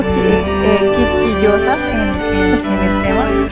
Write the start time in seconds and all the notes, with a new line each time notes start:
0.00 F#3 A4 D5 A5
0.43 G3 G4 A#5
0.86 D3 A5
1.08 F#4
1.29 G3 G4 G5
1.53 A3
1.73 B3 D4
1.96 C4
2.17 D4 A4 F#5
2.62 G3 B4 E5
3.04 A3 C#4 A4
3.27 G4